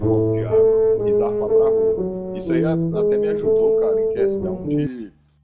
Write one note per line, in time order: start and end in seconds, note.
0.00 0.47 A2
0.50 0.98 A3
0.98 1.47 G#3
1.47 1.96 A3
1.97 2.45 F#3
2.46 2.92 E3
2.92 3.41 G#3
3.43 4.16 A3
4.16 4.41 G3
4.41 4.63 F#3
4.63 4.87 D3